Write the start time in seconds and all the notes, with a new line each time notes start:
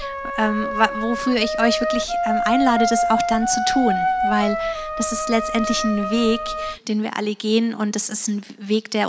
0.00 C#5
1.37 D#5
2.07 F5
3.39 F#5
4.41 E5
4.73 D#5